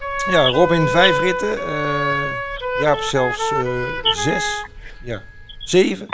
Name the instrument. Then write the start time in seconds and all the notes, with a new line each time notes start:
oboe
0.00 C#5
0.52 B4
1.56 C#5
2.60 B4
2.85 A4
3.14 G#4
3.38 A4
3.64 B4
4.03 A4
4.15 G#4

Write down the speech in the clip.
ja, Robin vijf ritten. Uh, Jaap zelfs zes. Ja, zeven?